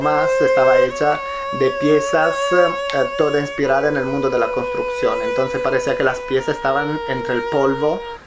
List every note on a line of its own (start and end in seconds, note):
0.00 0.88 C5
0.88 3.61 C#5
3.63 6.36 B4
6.37 8.17 A#4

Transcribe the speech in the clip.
más, estaba hecha de piezas eh, toda inspirada en el mundo de la construcción. Entonces parecía que las piezas estaban entre el polvo.